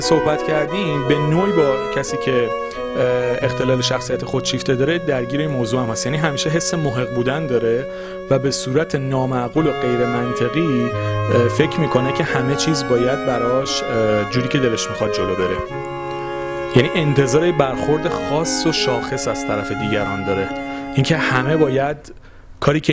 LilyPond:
<<
  \new Staff \with { instrumentName = "violin" } { \time 4/4 \tempo 4 = 88 b'8 cis''8 dis''4 e''4 cis''4 | dis''2 cis''2~ | cis''1~ | cis''2 f''4 dis''4~ |
dis''4 cis''4 fis''2 | f''4 dis''2 cis''4~ | cis''2 dis''4 fis''4 | f''2. dis''4 | }
  \new Staff \with { instrumentName = "flute" } { \time 4/4 fis'4 b'2 cis''4~ | cis''8 b'16 ais'16 b'4 ais'2~ | ais'1~ | ais'2 cis''2 |
c''4 gis'4 cis''4 dis''4 | cis''2 c''4 gis'4~ | gis'1~ | gis'1 | }
  \new Staff \with { instrumentName = "clarinet" } { \time 4/4 dis'8 e'8 fis'4 gis'4 fis'4~ | fis'1~ | fis'1~ | fis'2 gis'2~ |
gis'8 fis'8 f'4 cis'4 gis'4~ | gis'4 ais'4 gis'8 fis'8 f'4~ | f'2 dis'8 cis'8 dis'8 c'8 | cis'2. dis'4 | }
  \new Staff \with { instrumentName = "tuba" } { \time 4/4 b4. ais8 gis4 ais4 | b4 b,4 fis2~ | fis1~ | fis2 cis4 gis4 |
gis,4 cis4 ais4 c'4 | cis'4 fis4 gis4 cis4~ | cis4 cis'4 c'8 ais8 c'8 gis8 | cis'4 cis4 cis'4 c'4 | }
>>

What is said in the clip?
صحبت کردیم به نوعی با کسی که اختلال شخصیت خودشیفته داره درگیر این موضوع هم هست. یعنی همیشه حس محق بودن داره و به صورت نامعقول و غیر منطقی فکر می‌کنه که همه چیز باید براش جوری که دلش می‌خواد جلو بره. یعنی انتظار برخورد خاص و شاخص از طرف دیگران داره. اینکه همه باید کاری که